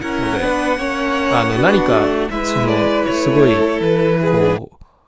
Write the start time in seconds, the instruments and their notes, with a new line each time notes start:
0.00 cello C#4, viola E4, violin A#4 F#5
0.39 cello B3, viola D4, violin B4
0.77 cello A#3, viola C#4, violin C#5
1.53 cello B3, viola D4, violin F#4
1.90 cello A3
2.30 cello G#3, viola E4, violin B4 E5
2.67 violin D5
3.05 cello A3, violin C#5
3.42 violin A4
3.80 cello E3, violin B4
4.21 violin G#4
4.40 viola D4